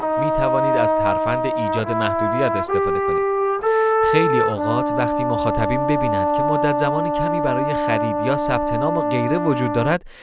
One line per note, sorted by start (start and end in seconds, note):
0.00 1.82 D#4
1.82 2.68 E4
2.68 3.59 G4
3.62 4.52 A4
4.54 9.95 D4